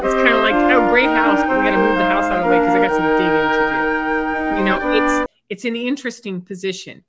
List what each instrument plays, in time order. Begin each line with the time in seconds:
0.00 bassoon C4, clarinet G4, oboe C5, flute D#5
0.48 bassoon D4, clarinet F4, flute F5
0.76 oboe A#4
1.01 bassoon D#4, clarinet D#4, flute G5
1.22 bassoon D4
1.47 bassoon C4, oboe C5
1.73 bassoon A#3
1.94 bassoon G#3, flute F5
2.41 bassoon A#3, clarinet D4, oboe A#4
2.87 bassoon D#3, clarinet D#4, flute G5
4.32 bassoon D#4
4.56 oboe C5
4.79 bassoon B3, clarinet D4, oboe D5